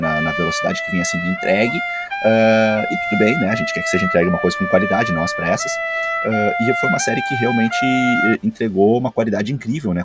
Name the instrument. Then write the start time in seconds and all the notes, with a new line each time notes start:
trumpet
0.01 D5
0.70 E5
1.38 F5
2.09 G5
2.77 F5
3.48 E5
4.21 D5
5.58 E5
6.31 F5
6.99 G5
7.69 F5